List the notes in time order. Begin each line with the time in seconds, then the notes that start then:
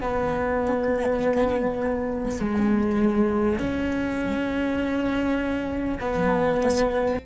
0.00 B3
2.39 G#3
3.58 C#4
5.99 B3